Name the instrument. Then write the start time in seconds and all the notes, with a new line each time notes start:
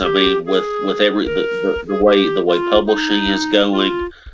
clarinet
0.02 G4
0.43 G#4
1.23 A#4
1.86 G#4
2.04 G4
2.45 F4
2.85 D#4
3.70 F4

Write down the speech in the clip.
I mean, with with every the, the, the way the way publishing is going,